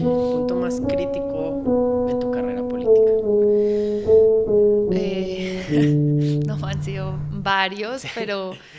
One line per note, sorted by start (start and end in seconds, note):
0.00 0.81 B3
0.83 1.64 C#4
1.65 2.84 B3
2.84 3.22 A3
3.22 4.03 G#3
4.05 4.46 A3
4.46 4.87 G#3
4.88 5.68 F#3
5.68 6.49 D3